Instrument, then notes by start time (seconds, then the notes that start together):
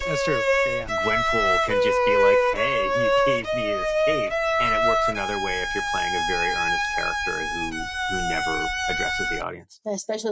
violin
0.00 C#5
0.88 E5
1.69 B4
2.56 C#5
3.44 D#5
4.29 E5
5.14 G#5
7.71 F#5